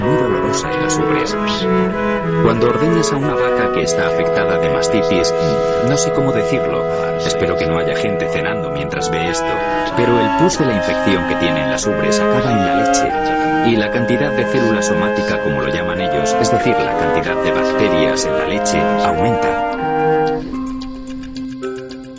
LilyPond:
<<
  \new Staff \with { instrumentName = "flute" } { \time 4/4 \tempo 4 = 94 b'1 | cis''4 dis''4 e''2~ | e''1~ | e''2 fis''8 gis''4 a''8~ |
a''8 gis''2 dis''4 f''8~ | f''8 g''4 gis''2~ gis''8~ | gis''4 f''2 dis''4~ | dis''4 f''2 g''4 | }
  \new Staff \with { instrumentName = "clarinet" } { \time 4/4 fis'4 b'8 a'8 gis'8 a'8 b'8 gis'8 | a'8 gis'8 fis'4 gis'2~ | gis'1~ | gis'2 a'8 b'4 cis''8~ |
cis''8 dis''2 c''4 cis''8 | c''8 ais'4 c''2~ c''8~ | c''2 ais'8 gis'8 g'4~ | g'4 c''4 ais'2 | }
  \new Staff \with { instrumentName = "trombone" } { \time 4/4 dis'8 e'8 fis'4 e'2~ | e'4 b2.~ | b1~ | b2~ b8 e'4.~ |
e'8 dis'2 gis'4.~ | gis'8 dis'2.~ dis'8~ | dis'4. c'8 d'4 dis'4~ | dis'2 d'4 ais4 | }
  \new Staff \with { instrumentName = "cello" } { \time 4/4 b,8 cis8 dis4 gis8 fis8 gis8 e8 | a4 b4 e2~ | e1~ | e2~ e8 e'8 dis'8 cis'8~ |
cis'8 c'2 gis4 cis'8~ | cis'8 dis'4 gis2~ gis8~ | gis4 a4 ais8 b8 c'4~ | c'8 ais8 gis4 ais4 dis4 | }
>>